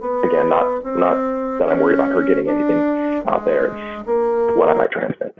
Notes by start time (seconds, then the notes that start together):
0.00 B3
0.83 C4
1.63 C#4
2.45 D4
3.24 G#3
4.05 A#3